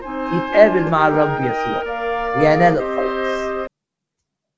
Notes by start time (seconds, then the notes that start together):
0.00 C4 D#4 C5 G#5
0.49 D4 F4
0.93 D#4 G4 A#4 G5
1.16 G#4
1.40 A#4 D#5
1.83 A#3 D5 F5
2.36 G#4
2.76 C4 G4 C5 D#5